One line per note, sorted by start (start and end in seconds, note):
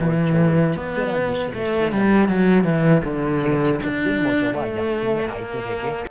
0.00 0.76 E3
0.76 1.52 B3
1.54 1.92 A3
1.92 2.28 G3
2.28 2.64 F#3
2.64 3.02 E3
3.04 3.80 D3
3.82 4.54 D4
4.54 5.29 A3
5.29 6.05 A#3